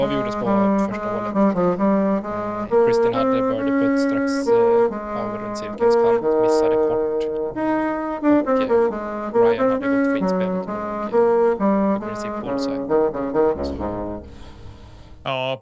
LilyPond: \new Staff \with { instrumentName = "bassoon" } { \time 4/4 \tempo 4 = 135 gis4 g4 gis4 g8 f8 | g4 gis4 ais4 c'4 | cis'2 ais4 gis4~ | gis4 ais4 dis2~ |
dis4 dis'4. d'8 c'8 ais8 | gis4 ais8 c'8 cis'4 fis4 | gis4 ais4 g4 gis4 | cis4 dis8 cis8 dis8 cis,8 gis,4 | }